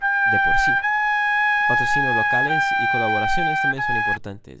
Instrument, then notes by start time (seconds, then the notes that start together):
trumpet
0.00 G5
0.82 G#5
2.48 G5
3.76 G#5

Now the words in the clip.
de por sí. Patrocinios locales y colaboraciones también son importantes.